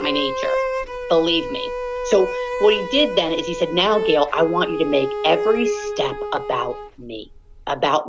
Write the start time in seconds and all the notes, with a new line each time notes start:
0.00 C5
0.86 B4
3.85 A4
4.31 G#4